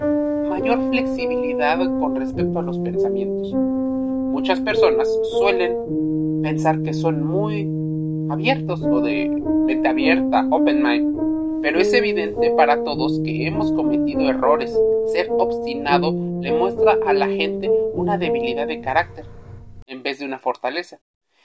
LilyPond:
\new Staff \with { instrumentName = "tuba" } { \time 4/4 \tempo 4 = 102 d'4 c'4 b4 c'4 | f4 g4 c'2 | a4 ais4 dis2~ | dis2. d'4 |
dis'4 c'4 d'4 dis'4 | gis4 ais4 dis4 dis'8 d'8 | c'8 ais8 a4 ais4 f4 | ais8 a8 g4 a8 f8 ais4 | }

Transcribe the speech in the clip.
mayor flexibilidad con respecto a los pensamientos. Muchas personas suelen pensar que son muy abiertos o de mente abierta, open mind, pero es evidente para todos que hemos cometido errores. Ser obstinado le muestra a la gente una debilidad de carácter en vez de una fortaleza.